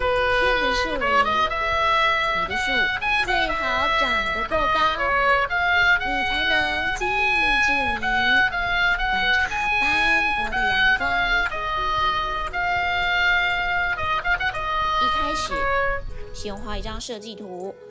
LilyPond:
\new Staff \with { instrumentName = "oboe" } { \time 4/4 \tempo 4 = 120 b'2 cis''8 dis''8 e''4~ | e''4 fis''4 gis''8 fis''8 e''4~ | e''4 dis''4 cis''4 f''4 | fis''2 gis''2 |
fis''4 f''4 fis''4 gis''4~ | gis''4 fis''4 f''4 dis''4~ | dis''4 f''2. | dis''8 f''16 fis''16 dis''2 cis''4 | }